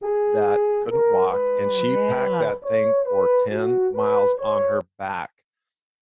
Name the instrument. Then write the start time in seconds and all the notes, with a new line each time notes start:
horn
0.01 G#4
0.89 A#4
1.29 B4
2.62 C#5
3.05 B4
3.50 F#4
3.94 B4
4.38 C#5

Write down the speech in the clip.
that couldn't walk, Oh, and she packed that thing for 10 miles on her back.